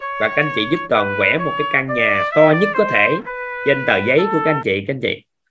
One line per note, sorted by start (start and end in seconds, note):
0.00 0.91 C#5
0.93 1.38 B4
1.38 1.84 C#5
1.88 2.31 D5
2.31 2.53 E5
2.53 2.74 D5
2.74 3.20 C5
3.25 4.17 B4
4.17 4.63 A4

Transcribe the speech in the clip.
Và các anh chị giúp toàn vẽ một cái căn nhà to nhất có thể trên tờ giấy của các anh chị, các anh chị.